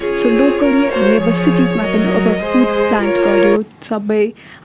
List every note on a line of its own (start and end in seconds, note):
0.00 0.28 C#4
0.00 0.90 F4
0.00 0.60 G#4
0.00 1.78 C#5
0.30 0.60 C4
0.60 1.17 A#3
0.60 0.90 A#4
0.90 1.19 F#4
0.90 1.19 C5
1.17 1.77 F3
1.17 1.79 G#4
1.17 2.39 C#5
1.81 2.39 F#3
1.81 2.42 A#4
1.81 3.01 D#5
2.39 2.98 G#3
2.39 2.98 G#4
2.39 3.00 C5
2.98 3.56 A#3
2.98 3.56 F4
2.98 3.56 A#4
2.98 3.56 C#5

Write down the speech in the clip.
so locally हामीले अब सिटिजमा पनि अब फुड प्लान्ट गऱ्यो सबै